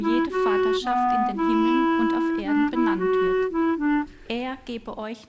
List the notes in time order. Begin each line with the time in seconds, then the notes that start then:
0.00 E4
0.29 F#4
0.80 B3
1.34 E4
2.43 D4
2.71 E4
2.97 F#4
3.50 E4
3.77 D4